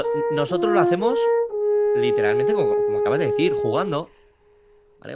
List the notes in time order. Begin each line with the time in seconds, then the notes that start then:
0.00 A#4
0.49 F4
0.99 A#4
1.49 G#4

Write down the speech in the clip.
nosotros lo hacemos literalmente, como, acabas de decir, jugando. ¿vale?